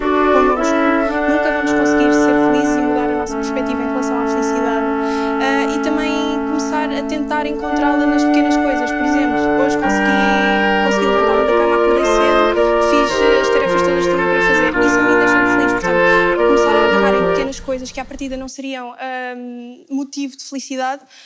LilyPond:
<<
  \new Staff \with { instrumentName = "flute" } { \time 4/4 \tempo 4 = 110 d''4 e''4 fis''2~ | fis''2 e''2~ | e''1~ | e''2 fis''2~ |
fis''2 g''2 | d''2 dis''4 d''4 | c''2. ais'4~ | ais'4 c''4 d''2 | }
  \new Staff \with { instrumentName = "oboe" } { \time 4/4 a'1~ | a'1~ | a'1~ | a'1~ |
a'2 ais'2~ | ais'2 c''4 ais'4~ | ais'2 a'4 f'4~ | f'4 a'4 ais'2 | }
  \new Staff \with { instrumentName = "clarinet" } { \time 4/4 fis'4 e'4 d'2~ | d'2 cis'2~ | cis'1~ | cis'2 d'2~ |
d'1 | g'4 f'2. | g'4 f'4. dis'8 d'4~ | d'4 f'2 g'4 | }
  \new Staff \with { instrumentName = "bassoon" } { \time 4/4 d'4 cis'4 d'4 d4~ | d2 a2~ | a1~ | a2 d'2~ |
d'4 d4 g2~ | g8 a8 ais4 a4 ais4 | dis4 f2 ais,4~ | ais,4 f4 ais8 a8 g8 f8 | }
>>